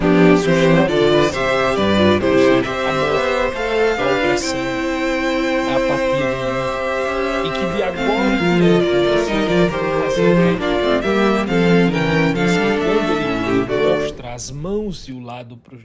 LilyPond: <<
  \new Staff \with { instrumentName = "violin" } { \time 4/4 \tempo 4 = 136 g'4 c''4 d''4 e''4 | d''4 c''4 e''2 | f''2 g''2~ | g''2 e''2~ |
e''2 f''4. dis''8 | d''4 dis''8 d''8 c''2 | d''4 e''4 f''4 g''4 | f''4 e''2 d''4 | }
  \new Staff \with { instrumentName = "violin" } { \time 4/4 d'4 g'4 a'8 b'8 c''4 | b'4 g'4 c''2~ | c''4 b'4 c''2~ | c''1~ |
c''2. ais'8 a'8 | ais'2. a'8 g'8 | f'4 g'4 a'4 ais'4 | a'2~ a'8 g'8 fis'4 | }
  \new Staff \with { instrumentName = "viola" } { \time 4/4 b4 c'4 f'4 g'4~ | g'8 f'8 e'4 g'2 | a'4 g'8 f'8 e'2~ | e'2 g'2~ |
g'2 c'4 f'4~ | f'4 dis'8 f'8 g'4 f'8 dis'8 | d'8 c'8 ais4 c'4 cis'4 | d'2 cis'4 a4 | }
  \new Staff \with { instrumentName = "cello" } { \time 4/4 f4 e4 d4 c4 | g,4 c4 c'4 b4 | a4 d'4 c'2~ | c'1 |
cis'4 c'8 ais8 a8 g8 f4 | ais8 a8 g8 f8 dis4 f4 | ais8 a8 g4 f4 e4 | f8 g8 a4 a,4 d4 | }
>>